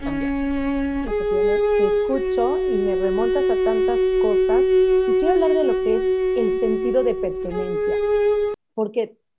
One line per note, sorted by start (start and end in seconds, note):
0.00 1.06 C#4
1.06 2.12 G#4
2.12 7.48 F#4
7.50 8.54 G#4